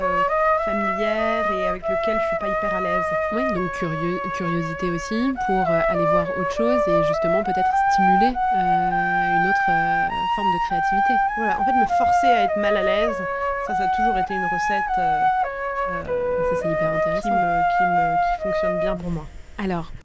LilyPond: \new Staff \with { instrumentName = "flute" } { \time 4/4 \tempo 4 = 101 cis''8 dis''8 e''4 dis''4 e''4 | dis''2 cis''2~ | cis''4 fis''8 e''8 d''8 cis''8 d''4 | e''8 fis''8 g''4 fis''4 g''4~ |
g''4 ais''4 g''4 gis''8 g''8 | f''4 dis''4 cis''4 fis''4 | gis''4 fis''4 cis''4 b'4 | dis''4 f''2 dis''4 | }